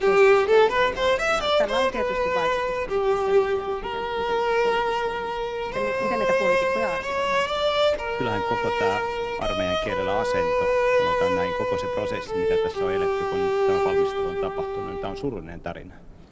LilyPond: \new Staff \with { instrumentName = "violin" } { \time 4/4 \tempo 4 = 126 g'4 a'8 b'8 c''8 e''8 d''8 c''8 | b'2 g'2 | ais'1 | c''2~ c''8. cis''4 d''16~ |
d''8. ais'2. dis''16~ | dis''8. b'2.~ b'16~ | b'4.~ b'16 a'4 g'4~ g'16~ | g'1 | }